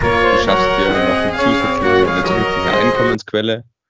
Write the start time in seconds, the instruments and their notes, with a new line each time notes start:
0.00 double bass A#3, cello F4, saxophone A#4, oboe C#5
0.21 saxophone C5
0.44 double bass F#3, cello A#4, saxophone C#5, oboe F#5
0.92 double bass C4, cello G#4, saxophone D#5
1.32 double bass C#4, saxophone C#5, oboe F5
1.58 double bass C4
1.80 double bass A#3, cello F#4, oboe F#5
2.02 double bass G#3, cello G#4, oboe F5
2.24 double bass F#3, cello A#4, oboe D#5
2.69 double bass G#3, cello G#4, saxophone C5
2.95 cello F#4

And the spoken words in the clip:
du schaffst dir noch eine zusätzliche, eine zusätzliche Einkommensquelle,